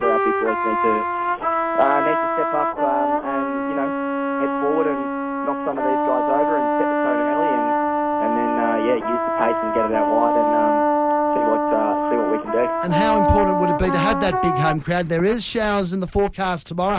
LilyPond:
\new Staff \with { instrumentName = "trombone" } { \time 4/4 \tempo 4 = 130 g'4 f'2 e'4~ | e'2 d'4 cis'4~ | cis'1~ | cis'8 d'2.~ d'8~ |
d'2.~ d'8 e'8~ | e'4. d'2~ d'8~ | d'2. e'4 | d'2 cis'4 fis'4 | }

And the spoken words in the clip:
where our big boys need to uh, need to step up um, and you know head forward and knock some of these guys over and set the tone early, and and then uh, yeah, use the pace and get it out wide and um, see what uh, see what we can do. And how important would it be to have that big home crowd? There is showers in the forecast tomorrow.